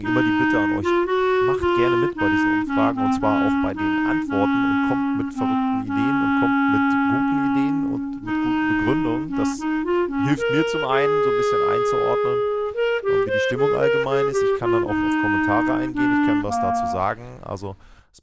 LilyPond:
\new Staff \with { instrumentName = "clarinet" } { \time 4/4 \tempo 4 = 113 dis'4. f'8 fis'4 f'4 | dis'4 cis'8 c'8 cis'4 dis'4 | cis'2 c'4 cis'4~ | cis'2.~ cis'8 dis'8~ |
dis'4. cis'8 dis'8 f'8 cis'8 ais'8~ | ais'8 gis'2.~ gis'8 | ais'8 g'8 c''8 gis'8 ais'8 gis'8 g'8 f'8 | dis'2 d'4 ais4 | }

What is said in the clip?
immer die Bitte an euch, macht gerne mit bei diesen Umfragen und zwar auch bei den Antworten und kommt mit verrückten Ideen und kommt mit guten Ideen und mit guten Begründungen. Das hilft mir zum einen, so ein bisschen einzuordnen, ähm, wie die Stimmung allgemein ist. Ich kann dann auch auf Kommentare eingehen, ich kann was dazu sagen. Also es